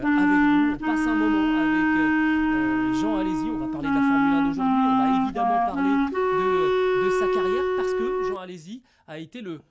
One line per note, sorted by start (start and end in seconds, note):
0.00 0.76 D4
0.79 3.80 D#4
3.80 4.55 C#4
4.55 5.31 C4
5.33 5.71 A#3
5.72 6.10 C#4
6.11 8.36 F#4